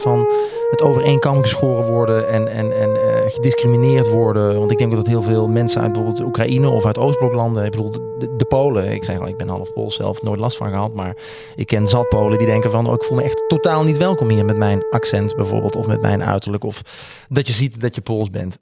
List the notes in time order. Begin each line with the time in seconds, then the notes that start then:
0.00 G#4
0.52 A#4
1.30 C5
1.52 C#5
2.57 C5
3.33 A#4
4.38 G#4
4.89 F4
6.44 A#4
6.93 B4
7.43 A4
11.78 B4
12.83 A4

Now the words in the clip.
van het over één kam geschoren worden en, en, en gediscrimineerd worden. Want ik denk dat heel veel mensen uit bijvoorbeeld Oekraïne of uit Oostbloklanden, ik bedoel de, de Polen. Ik zeg al, ik ben half Pools zelf, nooit last van gehad, maar ik ken zat Polen die denken van, oh, ik voel me echt totaal niet welkom hier met mijn accent bijvoorbeeld of met mijn uiterlijk of dat je ziet dat je Pools bent.